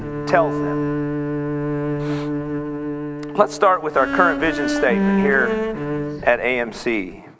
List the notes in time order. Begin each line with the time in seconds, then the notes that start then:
0.00 D3
3.95 C#4
4.45 D4
4.88 G3
5.31 A3
5.75 D3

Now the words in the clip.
tells them? Let's start with our current vision statement here at AMC.